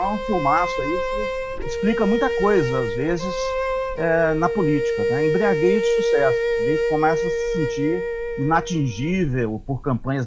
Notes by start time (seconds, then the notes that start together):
0.00 C5
1.61 A#4
3.19 C5
3.96 A#4